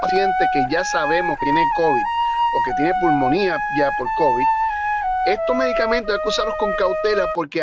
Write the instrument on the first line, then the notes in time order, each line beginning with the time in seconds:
flute
0.00 F#5
0.69 G#5
1.38 A#5
1.72 G#5
2.04 A#5
2.68 F#5
3.35 G#5
4.04 A5
4.69 G#5
5.02 F#5
5.35 E5
6.02 D#5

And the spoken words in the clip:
paciente que ya sabemos que tiene COVID o que tiene pulmonía ya por COVID, estos medicamentos hay que usarlos con cautela porque